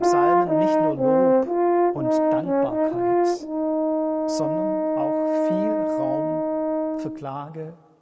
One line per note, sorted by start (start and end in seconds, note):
0.00 0.47 F4
0.47 0.95 D#4
0.97 1.46 C4
1.46 1.94 F4
1.95 2.43 D#4
2.43 2.67 C#4
2.68 2.90 D#4
2.90 3.38 F4
3.40 7.24 D#4